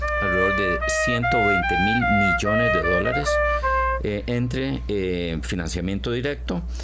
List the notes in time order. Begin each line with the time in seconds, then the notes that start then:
0.00 D5
0.80 D#5
1.22 F5
1.62 G5
2.00 F5
2.44 D#5
2.82 D5
3.04 D#5
3.12 F5
3.24 D5
3.62 C5